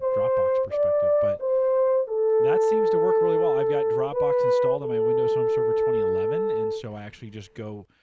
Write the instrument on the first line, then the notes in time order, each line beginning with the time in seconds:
horn
0.00 C5
0.70 D5
1.39 C5
2.07 A4
4.12 B4
4.81 A4